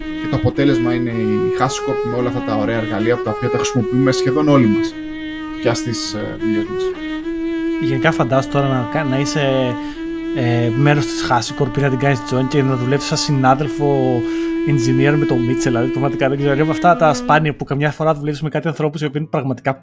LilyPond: \new Staff \with { instrumentName = "viola" } { \time 4/4 \tempo 4 = 110 dis'4 e'4 fis'4 gis'4 | cis'4 dis'8 e'16 fis'16 gis'4 fis'4~ | fis'16 e'8. dis'2~ dis'8. e'16~ | e'16 fis'8 dis'8 e'2 d'8.~ |
d'2~ d'16 e'4.~ e'16~ | e'4 d'2.~ | d'4 e'2.~ | e'2 dis'4 b4 | }